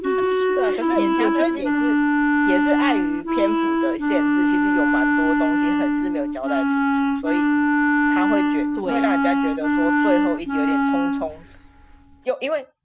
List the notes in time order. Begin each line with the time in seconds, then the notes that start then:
0.00 F#4
0.77 E4
1.62 D4
3.24 E4
3.97 D4
6.43 C#4
7.21 D4
8.83 C#4
9.59 D4
10.45 C#4